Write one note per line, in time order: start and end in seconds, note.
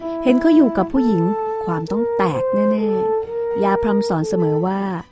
0.00 0.92 E4
0.92 1.85 A4
1.88 2.31 A#4
2.31 2.78 C5
2.78 3.24 A4
3.24 4.17 A#4
4.19 4.66 A4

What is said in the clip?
เห็นเขาอยู่กับผู้หญิงความต้องแตกแน่ ๆยาพรำสอนเสมอว่า